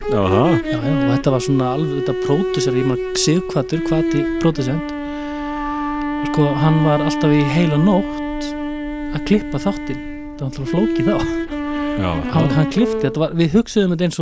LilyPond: \new Staff \with { instrumentName = "viola" } { \time 4/4 \tempo 4 = 146 gis'8 fis'8 e'8 dis'8 cis'4 fis'4~ | fis'1~ | fis'4 e'2 d'4~ | d'1~ |
d'1~ | d'1~ | d'2 e'2 | d'4. cis'16 b16 cis'4 a4 | }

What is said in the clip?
Það. Já, já, og þetta var svona alveg þetta pródusser, ég maður sigkvatur, kvati pródusent sko, hann var alltaf í heila nótt að klippa þáttinn. Það var alltaf flókið þá. Já, hann, hann þetta var, við hugsuðum þetta eins